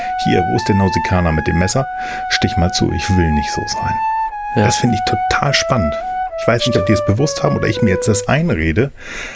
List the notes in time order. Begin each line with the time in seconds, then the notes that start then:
0.00 F#5
0.56 A5
1.14 G#5
1.72 F#5
2.88 G#5
3.72 A5
4.30 G#5
4.85 F#5
5.44 E5
6.00 F#5
6.29 E5
6.58 D5
7.17 C#5
7.72 B4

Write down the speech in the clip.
hier, wo ist der Nausikaner mit dem Messer? Stich mal zu, ich will nicht so sein. Ja. Das finde ich total spannend. Ich weiß nicht, ob die es bewusst haben oder ich mir jetzt das einrede,